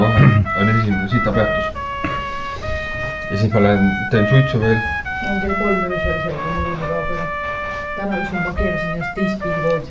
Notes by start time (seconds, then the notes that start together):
0.00 D#5
0.44 E5
0.89 F#5
1.10 E5
1.32 D#5
1.74 C#5
2.60 D#5
3.50 E5
3.73 F#5
4.13 D#5
4.60 G#5
5.04 F#5
5.48 E5
5.89 D#5
6.36 C#5
6.81 D5
8.10 G5
8.32 F5
8.55 D#5
8.99 F5
9.16 D#5
9.40 D5